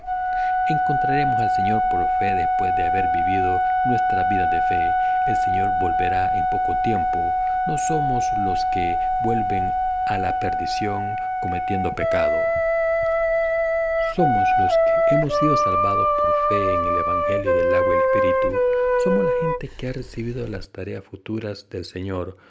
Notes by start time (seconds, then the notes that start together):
0.00 F#5
11.97 E5
14.16 F#5
14.69 E5
15.28 D5
17.44 C5
18.52 B4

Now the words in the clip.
Encontraremos al Señor por fe después de haber vivido nuestra vida de fe. El Señor volverá en poco tiempo. No somos los que vuelven a la perdición cometiendo pecado. Somos los que hemos sido salvados por fe en el Evangelio del agua y el Espíritu. Somos la gente que ha recibido las tareas futuras del Señor.